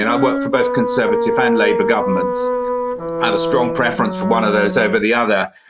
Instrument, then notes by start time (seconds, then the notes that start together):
bassoon
0.00 C#4
0.51 B3
1.01 A#3
1.96 B3
2.97 E3
3.95 F#3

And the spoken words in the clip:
And I work for both Conservative and Labour governments. I have a strong preference for one of those over the other.